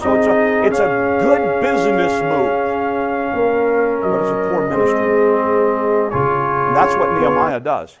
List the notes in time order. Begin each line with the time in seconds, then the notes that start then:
0.00 C4 D#4 G#4 D#5
0.69 C#4 F5
3.33 A#3 A#4
4.01 F#3 D#5
4.72 G#3 C4 G#4
6.10 C#3 F4 C#5
6.80 C#4
7.18 B3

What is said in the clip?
So, it's a, it's a good business move, but it's a poor ministry move. And that's what Nehemiah does.